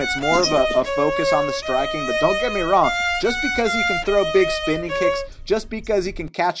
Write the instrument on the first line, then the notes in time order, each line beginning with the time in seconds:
violin
0.00 F#5
0.22 F5
0.42 D#5
0.84 C#5
1.62 D#5
2.83 F5
3.24 F#5
3.64 F5
4.06 D#5
4.88 C#5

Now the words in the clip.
it's more of a, a, focus on the striking. But don't get me wrong, just because he can throw big spinning kicks, just because he can catch